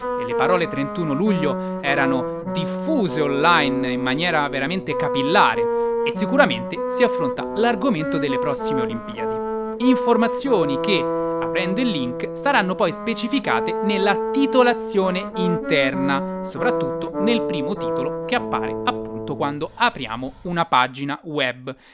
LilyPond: \new Staff \with { instrumentName = "bassoon" } { \time 4/4 \tempo 4 = 98 b8 ais8 gis4 fis4 e4 | fis4 b,2. | b4 ais4 fis4 b4 | b,4 cis'8 b8 a8 gis8 a4 |
b4 e2.~ | e4 gis4 a2~ | a8 gis8 a8 cis'8 fis4 e4 | d4 e4 a,2 | }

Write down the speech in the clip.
le parole 31 luglio erano diffuse online in maniera veramente capillare e sicuramente si affronta l'argomento delle prossime Olimpiadi. Informazioni che aprendo il link, saranno poi specificate nella titolazione interna, soprattutto nel primo titolo che appare appunto quando apriamo una pagina web,